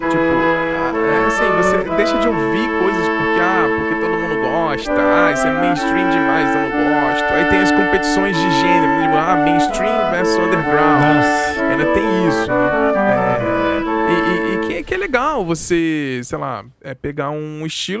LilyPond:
<<
  \new Staff \with { instrumentName = "flute" } { \time 4/4 \tempo 4 = 130 b'2 cis''4 d''4 | e''4 cis''2.~ | cis''2~ cis''8 d''4 e''8 | f''8 g''2 fis''4.~ |
fis''2 a''4. g''8 | fis''4 e''4 cis''4 fis''4~ | fis''4 e''8 d''8 cis''4 d''4~ | d''2 cis''2 | }
  \new Staff \with { instrumentName = "oboe" } { \time 4/4 gis'2 a'2 | b'4 a'2.~ | a'2~ a'8 g'4.~ | g'8 a'2.~ a'8~ |
a'1~ | a'4 b'4 a'2~ | a'2~ a'8 g'8 fis'4 | g'8 a'8 b'4 a'2 | }
  \new Staff \with { instrumentName = "clarinet" } { \time 4/4 e'2. fis'4 | e'1~ | e'2~ e'8 d'4 c'8 | d'8 e'2 d'4.~ |
d'2 e'2 | d'4 b4 e'4 d'4~ | d'4 e'2 d'8 cis'8 | b4 e'2. | }
  \new Staff \with { instrumentName = "bassoon" } { \time 4/4 e2 a4 gis8 fis8 | gis4 a2.~ | a2~ a8 b4 c'8~ | c'8 cis'2 d'4.~ |
d'2 cis'2 | d'4 gis4 a4 d4 | d'4 cis'8 b8 a4 b8 a8 | g8 fis8 gis4 a2 | }
>>